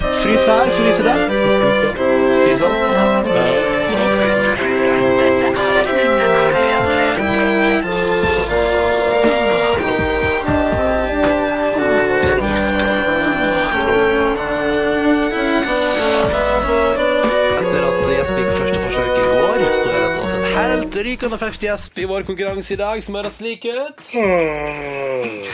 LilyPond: <<
  \new Staff \with { instrumentName = "violin" } { \time 4/4 \tempo 4 = 92 dis''4 d''8 dis''16 f''16 d''4 c''4 | e''4 d''2 c''4~ | c''8 d''8 e''4 f''4 g''4 | a''4 f''2 g''4 |
a''2. g''4~ | g''2 fis''2~ | fis''4 e''4 d''4 cis''4~ | cis''4 dis''4 fis''4 cis''8 dis''8 | }
  \new Staff \with { instrumentName = "horn" } { \time 4/4 d''8 c''4 b'16 a'16 b'4 g'4 | c''2 b'4 g'4~ | g'4 c''2 ais'4 | a'4 d''2 ais'4 |
dis''4 d''4. c''8 b'4~ | b'4 a'2. | d''4. cis''4 b'4. | ais'4 b'2 ais'4 | }
  \new Staff \with { instrumentName = "cello" } { \time 4/4 dis'8 g'8 gis'8 d'8 g'8 f'8 e'4 | c'4 a'4 g'8 f'8 e'4~ | e'8 f'8 g'4 c'8 d'8 e'4 | f'2 ais'4 g'4~ |
g'2 fis'4 d'4~ | d'4 cis'4 d'4. e'8 | d'8 cis'8 b8 cis'8 d'8 fis'8 gis'4 | fis'2.~ fis'8 dis'8 | }
  \new Staff \with { instrumentName = "bassoon" } { \time 4/4 c'4 f4 g4 c4 | a8 g8 f8 d8 g4 c4~ | c4 c'8 ais8 a4 g4 | f4 ais2 dis'4 |
d'8 c'8 d'4 d4 g4 | e4 a4 d4 d'8 cis'8 | b8 a8 gis8 ais8 b4 f4 | fis4 b4 dis8 e8 fis4 | }
>>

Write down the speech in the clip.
Fryse her, fryse der. Fryse på kuken. Ikke sant? Ja, OK, Ja. greit. Dette er P3. P3. Etter at Gjesp gikk på første forsøk i går, så er dette altså et helt rykende ferskt gjesp i vår konkurranse i dag, som høres slik ut.